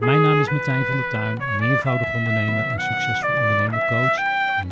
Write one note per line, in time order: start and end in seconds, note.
0.01 0.46 G#4
0.46 1.38 B4
1.39 1.60 C#5
1.60 1.83 D5
1.85 2.78 E5
2.78 3.22 F#5
3.22 3.68 D5
3.72 4.17 E5
4.17 4.63 G5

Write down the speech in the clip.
Mijn naam is Martijn van der Tuin, meervoudig ondernemer en succesvol ondernemercoach en